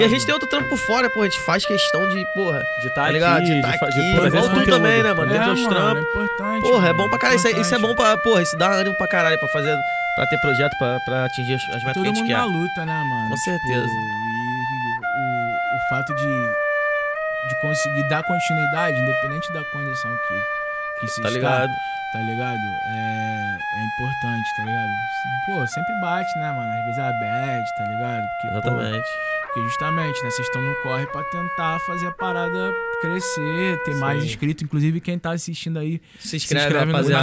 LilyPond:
\new Staff \with { instrumentName = "trumpet" } { \time 4/4 \tempo 4 = 56 c''4. d''8 dis''4 f''4 | d''4 ais'4 c''4 d''4 | dis''4 f''4 g''2 | a''2 f''4 d''4 |
dis''4 f''8 dis''8 d''2 | g''2 gis''4 g''4 | f''2. dis''8 cis''8 | b'4 cis''4 ais'4 b'4 | }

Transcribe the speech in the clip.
E a gente tem outro trampo por fora, pô. A gente faz questão de, porra. De estar Tá ligado? aqui, De tá fa- aqui, esse tu conteúdo. também, né, mano? É, Dentro dos mano, é trampos. importante. Porra, é mano, bom pra caralho. Isso, é- isso é bom pra. Porra, isso dá ânimo pra caralho pra fazer. Pra ter projeto, pra, pra atingir as, as metas que a Todo gente mundo quer. na luta, né, mano? Com Tipo, certeza. E, o, o fato de, de conseguir dar continuidade, independente da condição que, que se Tá está, ligado? tá ligado? É, é importante, tá ligado? Pô, sempre bate, né, mano? Às vezes é a bad, tá ligado? Porque, pô, Exatamente. porque justamente, né, vocês estão no corre pra tentar fazer a parada crescer, ter mais Sim. inscritos. Inclusive, quem tá assistindo aí, Se inscreve, no rapaziada.